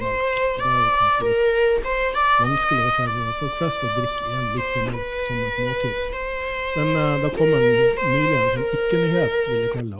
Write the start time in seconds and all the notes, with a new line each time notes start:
0.00 C5
0.59 D5
1.21 A#4
1.84 C5
2.14 D5
2.45 D#5
3.06 D5
4.57 C5
4.93 B4
6.12 C5
7.37 A#4
7.96 C5
8.55 A#4